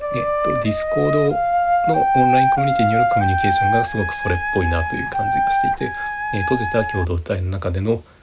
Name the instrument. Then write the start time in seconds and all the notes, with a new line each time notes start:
flute
0.00 D5
0.64 D#5
1.29 F5
1.93 G5
2.56 F5
3.20 G5
3.84 G#5
5.12 G5
5.78 G#5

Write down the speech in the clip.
えっと、ディスコードのオンラインコミュニティによるコミュニケーションがすごくそれっぽいなという感じがしていて、えー、閉じた共同体の中での、